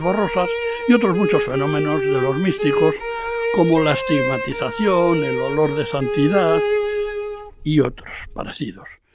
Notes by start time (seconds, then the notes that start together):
0.00 A#4
1.12 G#4
1.51 G4
2.58 G#4
2.99 A#4
3.74 C5
4.51 A#4
5.99 G#4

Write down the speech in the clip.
borrosas y otros muchos fenómenos de los místicos, como la estigmatización, el olor de santidad y otros parecidos.